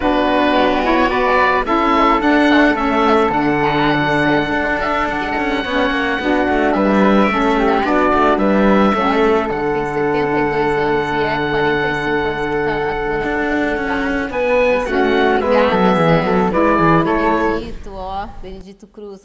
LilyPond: <<
  \new Staff \with { instrumentName = "oboe" } { \time 4/4 \tempo 4 = 109 b'4. cis''8 d''4 e''4 | fis''4 e''4 fis''2~ | fis''8. e''8 fis''2~ fis''8.~ | fis''16 e''2 d''4 e''8.~ |
e''4~ e''16 fis''2~ fis''8.~ | fis''1~ | fis''2 gis''4 fis''4 | e''2 d''4 cis''4 | }
  \new Staff \with { instrumentName = "flute" } { \time 4/4 fis'2 b'4 a'4~ | a'1~ | a'2~ a'16 cis''4 fis'8.~ | fis'16 b'4 a'8 g'8 fis'4 b'8.~ |
b'16 a'2.~ a'8.~ | a'1~ | a'2 b'4 fis'4 | b'8 a'8 gis'8 a'8 b'8 gis'8 a'4 | }
  \new Staff \with { instrumentName = "saxophone" } { \time 4/4 d'4. e'8 fis'4 e'4 | d'4 cis'4 d'2~ | d'2~ d'16 cis'4 d'8.~ | d'4~ d'16 cis'4 d'4.~ d'16~ |
d'16 cis'4 d'2~ d'8.~ | d'1~ | d'2. cis'4 | b2 e'2 | }
  \new Staff \with { instrumentName = "cello" } { \time 4/4 b2. cis'4 | d'4 a4 d2~ | d16 d'4. cis'8 b8 ais8 b8 a16~ | a16 g4 a4 b8 a8 g8.~ |
g16 a4 d2~ d8.~ | d1 | d'4 cis'4 b4 a4 | gis8 fis8 e8 fis8 gis8 e8 a4 | }
>>